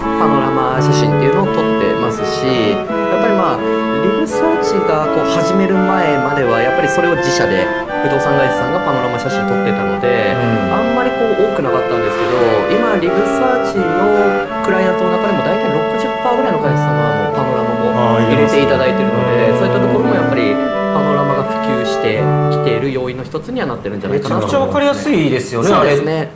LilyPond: <<
  \new Staff \with { instrumentName = "clarinet" } { \time 4/4 \tempo 4 = 84 a'4. b'8 cis''4 dis''4 | e''4 cis''4 b'8 a'8 e''4 | f''4 g''4 a''4 g''4 | f''2 e''2~ |
e''16 c''4 d''4 e''4 f''8.~ | f''16 e''2. fis''8.~ | fis''16 e''2.~ e''8. | fis''8 e''2~ e''8 d''4 | }
  \new Staff \with { instrumentName = "clarinet" } { \time 4/4 e'4 fis'8 gis'8 a'2 | b'4 a'4 gis'4 a'4~ | a'4 c''2 d''4~ | d''4 c''16 b'8. c''2~ |
c''16 a'4 b'4 ais'4 a'8 b'16~ | b'16 cis''2. d''8.~ | d''16 cis''2.~ cis''8. | d''2 cis''4 a'4 | }
  \new Staff \with { instrumentName = "saxophone" } { \time 4/4 cis'4 d'4 e'4 fis'4 | e'2 d'4 e'4 | d'4 g'4 f'8 e'8 d'4~ | d'4 g'2.~ |
g'16 f'2 g'4 f'8 g'16~ | g'16 a'2.~ a'8.~ | a'1~ | a'4 b'4 a'8 g'8 fis'4 | }
  \new Staff \with { instrumentName = "double bass" } { \time 4/4 a4 d4 a4 gis8 fis8 | gis4 a4 b4 cis'4 | d'4 e'4 f'4 b4~ | b4 g4~ g16 c'4.~ c'16~ |
c'16 f'4 e'8 d'8 cis'4 d'8.~ | d'16 a2. d8.~ | d16 a2.~ a8. | d'4 g4 a4 d4 | }
>>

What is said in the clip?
パノラマ写真っていうのを撮ってますし、やっぱりまあリブサーチがこう始める前まではやっぱりそれを自社で不動産会社さんがパノラマ写真撮ってたので、うん。あんまりこう多くなかったんですけど今リブサーチのクライアントの中でも大体60%ぐらいの会社様はもうパノラマも入れていただいているのでうん。そういったところもやっぱりパノラマが普及してきている要因の一つにはなってるんじゃないめかなとちゃくちゃわかりやすいですよねそうあれですね。